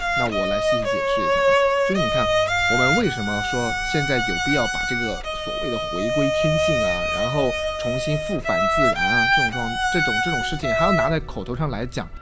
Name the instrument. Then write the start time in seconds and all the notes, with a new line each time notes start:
violin
0.00 F5
0.31 D#5
0.84 C#5
1.94 D#5
2.47 F5
3.03 F#5
5.23 D#5
8.44 E5
8.95 G5
9.52 F#5
10.62 E5